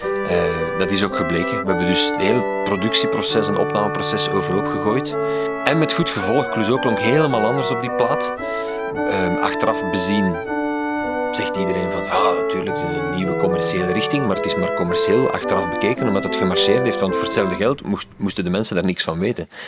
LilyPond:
<<
  \new Staff \with { instrumentName = "trumpet" } { \time 4/4 \tempo 4 = 109 d''2 e''4 fis''4 | e''2 d''2~ | d''4~ d''16 e''2 fis''8.~ | fis''16 g''4 fis''8 e''8 d''4 e''8 fis''16 |
g''16 fis''4 a''4. g''16 fis''4~ | fis''4 e''2 fis''4 | e''8 d''4. e''4 c''4 | d''4 e''4 d''4 c''4 | }
  \new Staff \with { instrumentName = "horn" } { \time 4/4 b'2 c''8 b'8 a'4 | b'4 a'2.~ | a'2.~ a'16 cis''8.~ | cis''16 b'4 ais'4 b'4 a'8.~ |
a'1 | b'2 a'2 | gis'4 a'4 b'4 a'4 | g'8 f'8 e'8 fis'8 g'8 f'8 e'4 | }
  \new Staff \with { instrumentName = "trombone" } { \time 4/4 g'2. d'4~ | d'4 cis'4 fis'2~ | fis'4~ fis'16 cis'2 fis'8 e'16~ | e'16 d'8 e'8 fis'2 e'8.~ |
e'16 d'4 e'4.~ e'16 d'4~ | d'2 cis'4 d'8 cis'8 | b4 fis'4 e'2 | d'4 g8 a8 b4 c'8 e'8 | }
  \new Staff \with { instrumentName = "tuba" } { \time 4/4 g8 a8 b8 g8 c'4 d'4 | g4 a4 d2~ | d16 d'4 a2 ais8.~ | ais16 b8 cis'8 fis4 b4 cis'8.~ |
cis'16 d'4.~ d'16 cis'4 d'4 | b4 g4 a4 d4 | e4 fis4 gis4 a4 | b4 c'4 g4 a8 g8 | }
>>